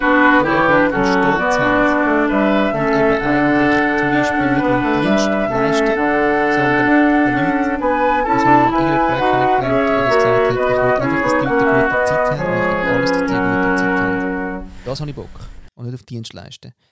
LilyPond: <<
  \new Staff \with { instrumentName = "flute" } { \time 4/4 \tempo 4 = 131 b'4 cis''8 b'8 a'4 d''4~ | d''4 e''2 fis''4~ | fis''2. e''4~ | e''4 fis''2.~ |
fis''4 gis''4 a''4 gis''4 | fis''4 e''2 dis''4 | cis''4 fis''8 e''8 dis''4 cis''4 | b'4 ais'2. | }
  \new Staff \with { instrumentName = "oboe" } { \time 4/4 fis'4 g'4 fis'2~ | fis'4 b'4 a'2~ | a'2 b'2 | a'1~ |
a'4 b'4 a'4 b'4~ | b'4 cis''2 b'8 fis'8 | gis'4 fis'2 gis'4~ | gis'4 fis'2. | }
  \new Staff \with { instrumentName = "clarinet" } { \time 4/4 d'4 e'8 d'8 cis'4 b8 d'8~ | d'2 cis'4 d'4~ | d'1 | cis'4 d'2.~ |
d'2 e'2 | fis'4 gis'4 fis'2 | e'8 dis'8 cis'4 b4 gis4 | cis'1 | }
  \new Staff \with { instrumentName = "bassoon" } { \time 4/4 b4 e4 fis4 b4~ | b8 a8 g4 a4 d4~ | d4 d'8 cis'8 b8 a8 g4 | a4 d2 d'4 |
cis'4 b4 cis'8 d'8 e'4 | dis'4 cis'4 ais4 b4 | cis'8 b8 ais4 b4 f4~ | f4 fis2. | }
>>